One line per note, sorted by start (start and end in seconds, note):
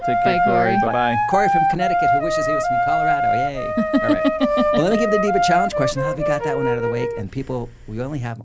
0.00 0.64 F5
0.64 0.86 G5
0.87 1.31 G#5
1.31 1.75 G5
1.78 2.19 F5
2.19 2.63 D#5
2.63 3.51 F5
3.53 4.39 D#5
4.39 4.83 D5
4.83 5.26 D#5
5.26 5.70 F5
5.71 5.93 D5
5.95 6.17 C5
6.18 6.39 D5
6.39 7.27 A#4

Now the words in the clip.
Take care, Bye, Corey. Corey. Bye bye. Corey from Connecticut who wishes he was from Colorado. Yay. All right. well, let me give the Diva Challenge question. How that we got that one out of the way, and people, we only have,